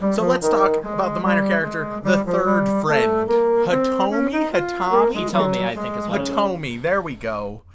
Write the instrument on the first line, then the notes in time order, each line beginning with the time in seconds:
bassoon
0.00 G3
0.18 F3
0.40 D#3
0.82 G#3
1.23 G3
1.60 G#3
2.04 G3
2.25 F3
2.44 G3
2.86 A3
3.27 A#3
3.69 C4
4.09 C#4
4.32 D#4
4.51 F4
4.90 A#3
5.14 G#3
5.31 F#3
5.75 G#3
6.12 C#3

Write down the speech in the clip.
So let's talk about the minor character, the third friend. Hitomi? Hitami? Hitomi, Hit- I think is what is. There we go.